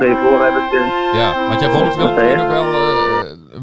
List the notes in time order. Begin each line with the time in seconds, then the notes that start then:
0.00 C4 E4 C5 G5
0.69 F4 A5
1.32 C4 E4 G5
1.62 A#3
1.93 A3 F4 F5
2.59 A#3 D5 A#5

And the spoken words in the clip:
eh, 0-2 voor heb ik... eh, ja, want jij volgt Willem II je? nog wel een